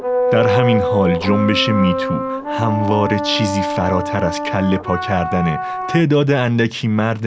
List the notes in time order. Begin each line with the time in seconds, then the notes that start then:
0.00 B3
1.24 C4
2.43 D4
4.83 F#4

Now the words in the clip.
در همین حال جنبش میتو همواره چیزی فراتر از کله پا کردن تعداد اندکی مرد